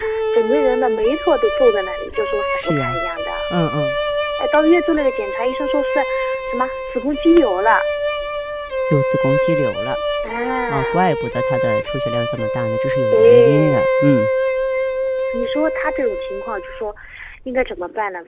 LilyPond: \new Staff \with { instrumentName = "violin" } { \time 4/4 \tempo 4 = 114 a'2 d''2 | cis''4 e''4 d''2~ | d''4. c''2~ c''8~ | c''4. d''2~ d''8~ |
d''8 c''2 d''4 ais'8~ | ais'4. c''4 d''4 c''8~ | c''1~ | c''1 | }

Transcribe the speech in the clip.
整个人的眉头都皱在那里，就说散不开一样的。嗯嗯。哎，到医院做了个检查，医生说是什么子宫肌瘤了，有子宫肌瘤了。哎，啊，怪不得他的出血量这么大呢，这是有原因的。嗯，你说他这种情况，就说应该怎么办呢？